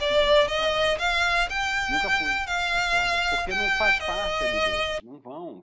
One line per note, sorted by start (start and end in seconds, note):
0.00 0.47 D5
0.47 0.97 D#5
0.98 1.48 F5
1.49 2.46 G5
2.46 3.46 F5
3.50 4.00 G5
4.00 5.00 D#5